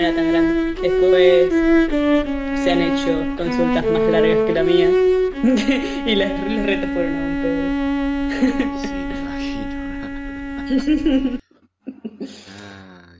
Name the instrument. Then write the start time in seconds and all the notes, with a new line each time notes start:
viola
0.00 E4
0.76 F#4
1.50 E4
1.90 D4
2.24 C#4
3.45 B3
3.82 A3
4.55 F#4
5.32 C#4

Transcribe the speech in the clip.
era tan grande. Después se han hecho consultas más largas que la mía y las, los retos fueron aún peores. Sí, me imagino, la verdad.